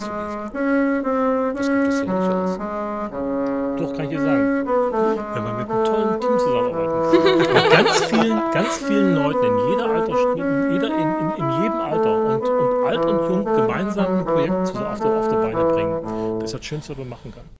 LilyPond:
\new Staff \with { instrumentName = "bassoon" } { \time 4/4 \tempo 4 = 116 gis4 cis'4 c'4 cis'4 | fis4 gis4 cis2 | cis'4 b8 a8 gis4 a4 | b4 e2. |
e'4 cis'4 b4 a8 b8 | cis'4 dis'4 e'4 a4 | b4 e4 a8 gis8 fis8 e8 | fis8 gis8 a4 e4 a,4 | }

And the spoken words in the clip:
zu diesem, was gibt es Herrlicheres? Doch, kann ich dir sagen. Wenn man mit einem tollen Team zusammenarbeiten kann. mit ganz vielen, ganz vielen Leuten in jeder Alter, in, jeder, in, in, in jedem Alter und, und alt und jung gemeinsam ein Projekt zu, auf, der, auf der Beine bringen. Das ist das Schönste, was man machen kann.